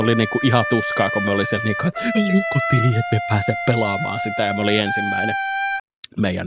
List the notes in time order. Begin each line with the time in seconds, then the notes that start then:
0.00 D5
1.94 E5
2.90 F5
4.84 G5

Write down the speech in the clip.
oli niin kuin ihan tuskaa, kun me oli siellä niin kuin, että kotiin, että me pääsee pelaamaan sitä, ja me oli ensimmäinen meidän